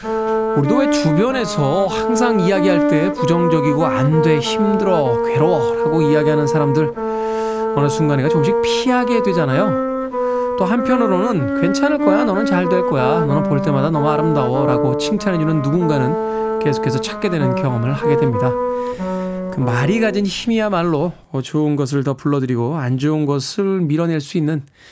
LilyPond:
\new Staff \with { instrumentName = "bassoon" } { \time 4/4 \tempo 4 = 95 a4 d'4 gis4 a4 | d'4 b4 c'8 ais8 a4 | ais2. a4~ | a4 ais4 b4 c'4 |
b4 c'4 cis'4 d'8 cis'8 | b8 a8 g4 a4 d4 | gis4 a2 gis8 fis8 | gis8 ais8 b4 fis4 b,4 | }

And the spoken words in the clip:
우리도 왜 주변에서 항상 이야기할 때 부정적이고 안 돼, 힘들어, 괴로워 라고 이야기하는 사람들 어느 순간에가 조금씩 피하게 되잖아요. 또 한편으로는 괜찮을 거야. 너는 잘 될 거야. 너는 볼 때마다 너무 아름다워. 라고 칭찬해주는 누군가는 계속해서 찾게 되는 경험을 하게 됩니다. 그 말이 가진 힘이야말로 좋은 것을 더 불러들이고 안 좋은 것을 밀어낼 수 있는